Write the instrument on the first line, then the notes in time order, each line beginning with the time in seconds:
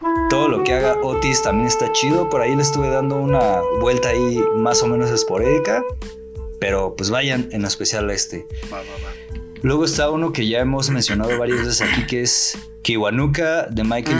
saxophone
0.01 E4
0.54 F#4
0.79 G#4
1.08 A4
3.25 B4
4.32 A4
5.40 B4
5.93 A4